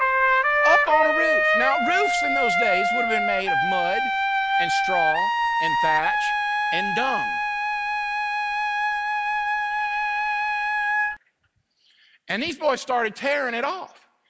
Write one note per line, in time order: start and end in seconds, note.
0.00 0.43 C5
0.43 0.86 D5
0.89 1.70 D#5
1.70 3.42 F5
3.45 5.14 G5
5.14 6.00 A#5
6.02 11.16 G#5